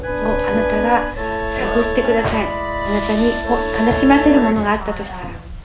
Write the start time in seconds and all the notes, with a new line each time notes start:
0.00 B3 D4 B4 G#5
1.15 A3 E4 C#5 A5
2.30 G#3 D5 B5
3.17 A5
3.42 A3 C#5